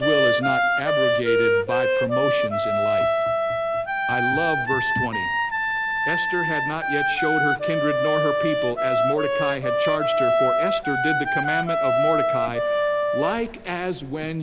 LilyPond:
\new Staff \with { instrumentName = "clarinet" } { \time 4/4 \tempo 4 = 144 d''4 f''4 d''4 ais'4 | c''4 d''4 e''2~ | e''4~ e''16 g''2 a''8.~ | a''16 ais''4 a''2~ a''8.~ |
a''16 g''4 fis''4 d''4.~ d''16~ | d''4 e''4 cis''4 d''4 | e''2 fis''4 g''8 fis''8 | e''2 d''2 | }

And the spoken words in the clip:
will is not abrogated by promotions in life. I love verse 20. Esther had not yet showed her kindred nor her people as Mordecai had charged her, for Esther did the commandment of Mordecai like as when